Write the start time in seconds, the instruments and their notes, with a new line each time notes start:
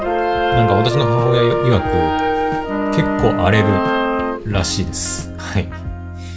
0.00 bassoon A3, clarinet F4, oboe C5, flute F5
0.89 bassoon A#3, oboe A#4, flute D5
1.76 bassoon D#3, clarinet D#4, flute G5
2.64 bassoon G3, clarinet D4, flute D#5
3.51 bassoon A3, clarinet C4, oboe C5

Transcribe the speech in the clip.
なんか私の母親曰く、結構荒れるらしいです。はい。